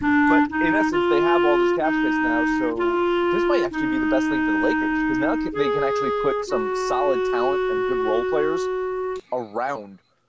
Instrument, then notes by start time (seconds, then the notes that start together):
clarinet
0.01 D4
0.49 D#4
0.91 F4
1.80 D#4
2.77 F4
3.70 D#4
5.52 G#4
6.47 F#4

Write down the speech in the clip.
But in essence, they have all this cap space now. So this might actually be the best thing for the Lakers because now can, they can actually put some solid talent and good role players around